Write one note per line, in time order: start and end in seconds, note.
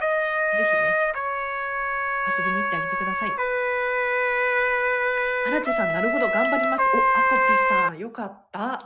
0.00 1.13 D#5
1.14 3.38 C#5
3.38 5.64 B4
5.65 6.78 E5
6.78 7.89 C5